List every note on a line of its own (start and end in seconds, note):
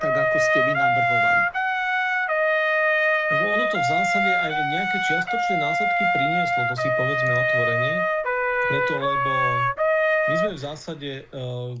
0.00 0.74 D#5
0.74 1.49 F5
1.53 2.28 F#5
2.28 3.74 D#5
3.74 4.49 F5
4.49 5.24 F#5
5.26 6.76 F5
6.77 8.24 D#5
8.24 8.99 B4
9.00 9.75 C#5
9.77 10.52 D#5